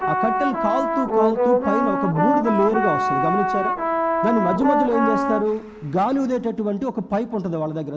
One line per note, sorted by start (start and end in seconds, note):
0.00 0.53 F#4
0.53 1.08 E4
1.09 1.34 A3
1.34 1.60 B3
1.60 2.15 C#4
2.16 2.44 D4
2.44 2.71 E4
2.73 3.77 F#4
3.77 4.59 E4
4.62 4.89 D4
4.90 5.45 C#4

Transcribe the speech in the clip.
ఆ కట్టెలు కాలుతూ కాలుతూ పైన ఒక బూడిద లేరుగా వస్తుంది. గమనించారా? దాన్ని మధ్య మధ్యలో ఏం చేస్తారు? గాలి ఊదేటటువంటి ఒక పైప్ ఉంటుంది వాళ్ళ దగ్గర.